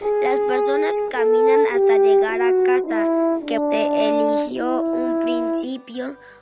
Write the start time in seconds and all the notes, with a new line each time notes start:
0.01 G#4
1.14 A4
1.70 G4
2.28 F#4
2.84 E4
3.40 D4
4.54 E4